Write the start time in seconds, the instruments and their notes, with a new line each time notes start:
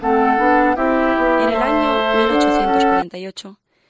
0.00 bassoon A3, clarinet C4, oboe A4, flute F#5
0.37 bassoon B3, clarinet D4
0.75 bassoon C4, clarinet E4, oboe G4, flute E5
1.17 bassoon B3
1.51 bassoon A3, clarinet A4, oboe C5
2.29 bassoon D4, flute F#5
2.63 bassoon C#4, oboe A4